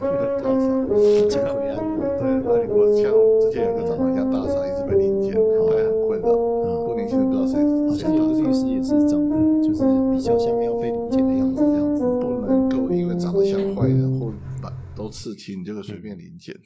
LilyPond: \new Staff \with { instrumentName = "tuba" } { \time 4/4 \tempo 4 = 135 cis'4 c'4 gis4 cis'4 | dis'8 cis'8 c'8 ais8 gis4 a4 | ais4 c'4 cis'4 g4 | a2 ais2 |
c'4 d'4 dis'4 c'4 | d'4 dis'4 c'4 ais4~ | ais4 c'4 d'4 b4 | c'4 f4 g4 c4 | }